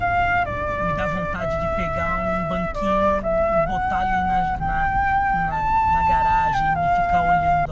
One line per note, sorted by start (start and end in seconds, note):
0.00 0.45 F5
0.45 1.37 D5
1.37 2.74 E5
2.74 3.20 D5
3.22 3.66 E5
3.66 4.57 F#5
4.59 5.50 G5
5.50 6.53 A5
6.53 6.75 G5
6.75 7.66 F5